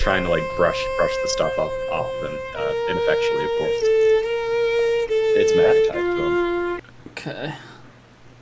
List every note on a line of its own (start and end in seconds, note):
0.02 2.55 C5
2.55 3.81 A#4
3.81 4.23 A4
4.23 5.08 A#4
5.08 5.93 A4
5.93 6.78 F4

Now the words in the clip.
trying to like brush brush the stuff off off and uh, ineffectually, of course. It's magnetized to him. Okay.